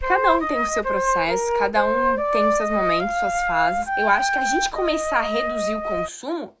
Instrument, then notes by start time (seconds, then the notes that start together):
flute
0.01 C5
0.40 D#5
0.84 C5
1.28 A#4
1.75 C5
2.17 D5
2.59 D#5
2.99 F5
3.85 G5
4.72 D#5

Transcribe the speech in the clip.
cada um tem o seu processo, cada um tem os seus momentos, suas fases. Eu acho que a gente começar a reduzir o consumo,